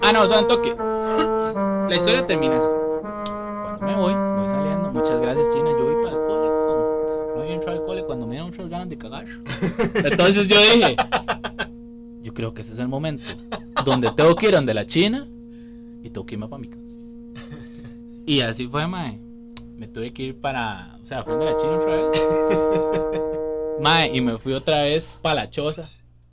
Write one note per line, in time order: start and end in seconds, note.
0.00 0.75 A#3
0.77 1.53 A3
1.53 1.91 G3
1.93 2.27 F3
2.27 3.02 D#3
3.02 3.78 G#3
3.80 4.93 G3
4.93 5.31 D#3
5.33 6.09 A#3
6.09 8.37 D#3
8.37 21.25 A#3
21.25 24.29 D#3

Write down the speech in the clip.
Ah, no, solo un toque. La historia termina así. Cuando me voy, voy saliendo. Muchas gracias, China. Yo voy para el cole, weón. No había entrado al cole cuando me dieron otras ganas de cagar. Entonces yo dije, yo creo que ese es el momento donde tengo que ir donde la China y tengo que irme para mi casa. Y así fue, mae. Me tuve que ir para, o sea, fui donde la China otra vez. Mae, y me fui otra vez para la choza.